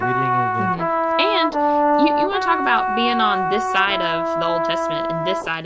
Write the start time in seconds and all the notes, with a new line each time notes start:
0.00 F#4
0.79 E4
1.52 D4
2.32 F#4
3.88 E4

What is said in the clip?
reading it again. Mhm. And you, you want to talk about being on this side of the Old Testament and this side